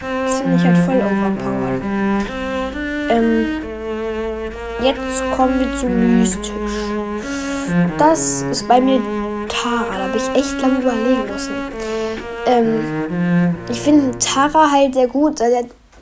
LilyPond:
\new Staff \with { instrumentName = "cello" } { \time 4/4 \tempo 4 = 133 c'4 f4 g4 c4 | g4 c'4 d'4 dis'4 | a2 ais4 c'4 | cis'4 fis4 gis2 |
cis'4 f8 dis8 cis4 gis4~ | gis4 ais4 c'4 cis'4 | c'4 cis'4 a4 ais4 | dis4 f4 ais,2 | }